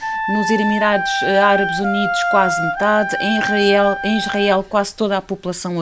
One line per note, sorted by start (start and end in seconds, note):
0.00 0.90 A5
0.90 1.82 G5
1.82 2.74 F5
2.74 4.59 G5